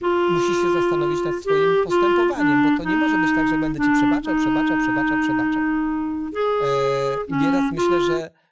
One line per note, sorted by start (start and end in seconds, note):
0.01 1.42 F4
1.44 1.87 G4
1.87 2.34 F4
2.34 2.81 D4
2.81 3.75 D#4
3.75 4.21 D4
4.21 6.32 D#4
6.32 7.25 G#4
7.27 7.74 C#4
7.74 8.21 F4